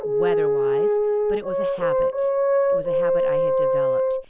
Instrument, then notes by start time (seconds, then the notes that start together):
horn
0.00 G#4
1.42 C#5
1.79 C5
2.12 C#5
2.84 C5